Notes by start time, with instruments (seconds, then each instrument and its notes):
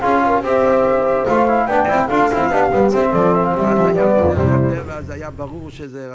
0.00 double bass C#4, trombone F4, horn G#4, flute F5
0.26 horn A#4
0.42 double bass C4, trombone G4, horn C5, flute E5
1.25 double bass A3, trombone F4, flute F5
1.48 trombone E4
1.66 double bass B3, trombone D4, horn D5, flute G5
1.88 double bass C4, trombone E4
2.06 double bass D4, trombone F4, horn A4, flute F5
2.31 double bass C4, trombone E4
2.50 double bass B3, trombone D4, horn G4
2.70 double bass G3, trombone B3
2.91 double bass C4, trombone C4, flute E5
3.10 double bass F3, horn A4, flute D5
3.34 flute E5
3.44 flute F5
3.54 double bass G3, horn G4, flute E5
3.77 double bass F3
3.94 double bass G3, trombone B3, flute D5
4.19 double bass F2, horn F4
4.35 double bass C3, trombone G3, flute C5
4.41 horn E4